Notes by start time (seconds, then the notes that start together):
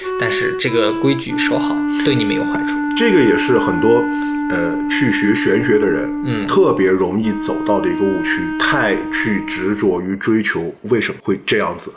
0.00 F#4
0.62 E4
1.24 D4
7.20 D#4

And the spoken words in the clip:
但是这个规矩守好，对你没有坏处。这个也是很多呃去学玄学的人，嗯，特别容易走到的一个误区，太去执着于追求为什么会这样子。